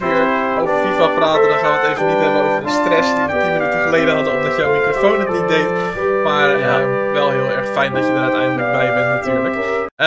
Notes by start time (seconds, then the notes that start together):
0.00 C4 E4 G4 C5
0.64 B3 D4 D5
1.31 A3 A4 C5 E5
1.63 F#5
1.96 G3 D4 B4 G5
2.63 D4 F4 D5 A5
2.96 C4
3.28 B3 G4 G5
3.59 F5
3.95 C4 C5 E5
4.29 B3
4.62 A3 F4 F5
4.94 G3 G4 E5
5.25 F3 A4 D5
5.94 G3 G4 B4
7.90 D#4 C5 G5
8.54 B3 D5 F5
9.22 C4 C5 E5
9.55 C#4 A#4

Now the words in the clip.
uur over FIFA praten. Dan gaan we het even niet hebben over de stress die we tien minuten geleden hadden, omdat jouw microfoon het niet deed. Maar ja. uh, wel heel erg fijn dat je er uiteindelijk bij bent natuurlijk. Um,